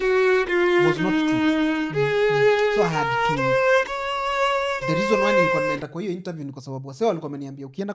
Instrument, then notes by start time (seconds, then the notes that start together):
violin
0.00 F#4
0.47 F4
0.96 D#4
1.94 G#4
2.90 A#4
3.36 C5
3.86 C#5
4.81 C5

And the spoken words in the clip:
was not true. Mm, mm. so i had to the reason why nilikuwa nimeenda kwa hiyo interview ni kwa sababu wase walikuwa ameniambia ukienda